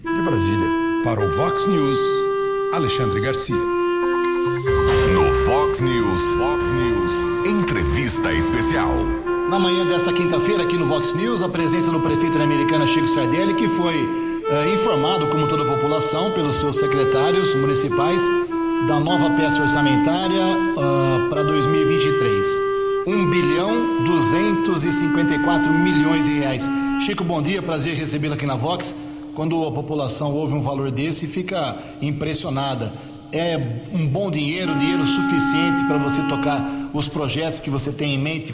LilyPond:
\new Staff \with { instrumentName = "clarinet" } { \time 4/4 \tempo 4 = 52 e'4 g'2 f'4 | g'4 f'2 e'4 | f'2 e'2~ | e'8 a'2 g'4 f'8 |
e'8 d'4 e'8 f'8 g'4. | f'8 e'4 d'4. cis'8 d'8~ | d'1~ | d'2 cis'2 | }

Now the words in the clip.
De Brasília. Para o Vox News, Alexandre Garcia. No Vox News, Vox News, entrevista especial. Na manhã desta quinta-feira, aqui no Vox News, a presença do prefeito da Americana Chico Sardelli, que foi eh, informado, como toda a população, pelos seus secretários municipais, da nova peça orçamentária ah, para 2023. 1 bilhão 254 milhões de reais. Chico, bom dia, prazer recebê-lo aqui na Vox. Quando a população ouve um valor desse, fica impressionada. É um bom dinheiro, dinheiro suficiente para você tocar os projetos que você tem em mente